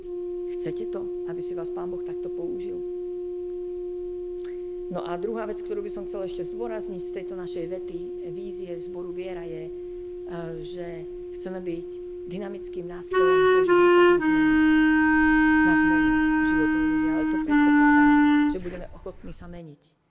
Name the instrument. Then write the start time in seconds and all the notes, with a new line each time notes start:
clarinet
0.00 F4
13.11 F#4
13.65 F4
14.18 D#4
17.46 D4